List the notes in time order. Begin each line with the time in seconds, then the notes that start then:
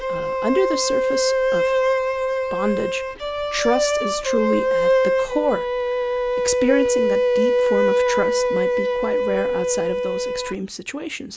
0.00 C5
3.19 D5
4.24 C5
5.28 B4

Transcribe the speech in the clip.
Uh, under the surface of bondage, trust is truly at the core. Experiencing that deep form of trust might be quite rare outside of those extreme situations.